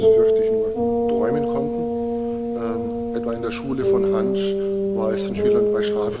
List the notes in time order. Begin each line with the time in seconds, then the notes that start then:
0.00 A3
0.75 A#3
3.81 G3
5.36 G#3